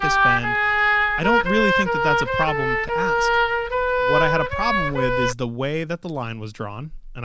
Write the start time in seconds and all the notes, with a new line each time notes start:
0.00 G4
0.42 G#4
1.23 A#4
1.44 C5
1.85 A#4
2.26 C5
2.46 A4
2.88 A#4
3.70 B4
4.50 C#5
4.94 B4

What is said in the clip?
they spend? I don't really think that that's a problem to ask. What I had a problem with is the way that the line was drawn, and